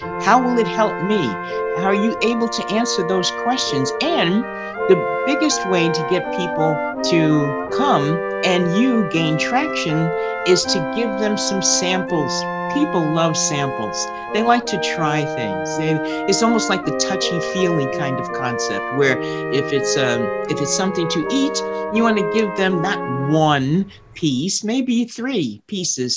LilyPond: <<
  \new Staff \with { instrumentName = "trumpet" } { \time 4/4 \tempo 4 = 82 c''2. d''4~ | d''2 dis''8 f''4 g''8~ | g''4 f''8 dis''4 d''4.~ | d''8 e''4 f''4 g''4.~ |
g''8 a''4 gis''2~ gis''8 | g''2 f''4 dis''4~ | dis''4 d''4 dis''2 | cis''2 c''4 cis''4 | }
  \new Staff \with { instrumentName = "horn" } { \time 4/4 a'2 c''4 ais'4~ | ais'2~ ais'8 c''4 ais'8~ | ais'8 d''4 g'8 a'8 b'4.~ | b'8 c''2.~ c''8~ |
c''2.~ c''8 d''8 | ais'2. c''4~ | c''4 ais'2 c''4 | cis''8 b'8 ais'4 gis'2 | }
  \new Staff \with { instrumentName = "trombone" } { \time 4/4 f'1~ | f'4. g'4 f'4.~ | f'8 d'4 dis'8 f'8 g'4.~ | g'4. a'4 e'4.~ |
e'8 f'2.~ f'8 | dis'2~ dis'8 f'8 g'4 | f'2 g'4 gis'4~ | gis'4 dis'2 cis'4 | }
  \new Staff \with { instrumentName = "tuba" } { \time 4/4 f2 a4 ais4~ | ais4 a8 g4 a4 ais8~ | ais8 b4 c'4 g4.~ | g8 c'4 a4 c'4.~ |
c'8 f2 gis4 ais8~ | ais8 dis4 dis'4 d'8 c'8 ais8 | gis8 f8 ais4 dis4 gis8 g8 | f4 g4 gis4 f4 | }
>>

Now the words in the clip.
how will it help me? How are you able to answer those questions? And the biggest way to get people to come and you gain traction is to give them some samples people love samples. They like to try things. They, it's almost like the touchy feely kind of concept where if it's um, if it's something to eat, you want to give them not one piece, maybe three pieces,